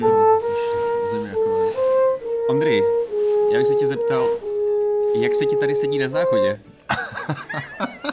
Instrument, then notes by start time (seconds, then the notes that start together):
horn
0.01 A4
0.41 A#4
1.32 A4
1.74 C5
2.21 A#4
3.08 G#4
3.95 A#4
4.41 G#4
6.11 C5